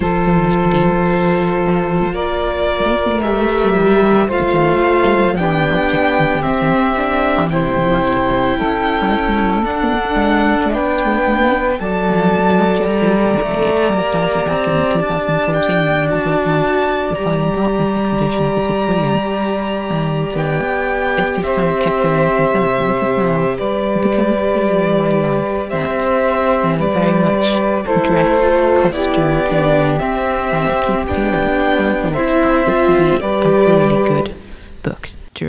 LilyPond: <<
  \new Staff \with { instrumentName = "violin" } { \time 4/4 \tempo 4 = 56 c''2 d''4 e''4 | f''4 g''4 e''4 g''4~ | g''4 fis''4 g''4 a''4 | ais''2 a''8 g''8 a''4 |
ais''2. g''4 | e''2 d''2 | e''4 d''4 c''4 d''4 | e''4 g''4 e''4 d''4 | }
  \new Staff \with { instrumentName = "saxophone" } { \time 4/4 a'2 ais'2 | c''4 g'2 c''4 | a'2 b'4 d''4~ | d''1~ |
d''1 | c''2 b'2 | c''4 b'4 a'4 g'4~ | g'2 c''4 b'4 | }
  \new Staff \with { instrumentName = "viola" } { \time 4/4 f'2. g'4 | f'4 d'4 c'8 d'8 e'4~ | e'4 d'2 a'4~ | a'4 g'2 fis'4 |
g'1~ | g'1~ | g'2 e'8 f'8 e'8 d'8 | c'4 d'4 e'8 f'8 g'4 | }
  \new Staff \with { instrumentName = "cello" } { \time 4/4 f2 ais4 a8 g8 | a4 b4 c'4 c4 | cis'4 d'4 b4 fis4 | g8 a8 ais8 c'8 d'2 |
g2. b4 | c'4 c4 g2 | c'4 g4 a4 b4 | c'4 b4 c'4 g4 | }
>>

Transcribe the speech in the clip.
you so much, Nadine. Um, basically, I wanted to review this because even though I'm an objects conservator, I've worked a surprising amount with um, dress recently. Um, and not just recently, it kind of started back in 2014 when I was working on the Silent Partners exhibition at the Fitzwilliam. And uh, it's just kind of kept going since then. So this has now become a theme in my life that uh, very much dress, costume, clothing uh, keep appearing. So I thought, oh, this will be a really good book to